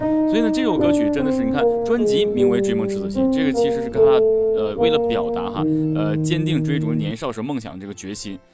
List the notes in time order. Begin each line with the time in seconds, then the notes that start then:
0.00 D#4
0.79 D4
1.18 C4
1.58 A#3
1.97 G#3
2.36 G3
3.15 C4
3.54 A#3
3.95 A3
4.77 A#3
5.55 D#3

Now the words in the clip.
所以呢，这首歌曲真的是，你看，专辑名为《追梦赤子心》，这个其实是嘎啦，呃，为了表达哈，呃，坚定追逐年少时梦想这个决心。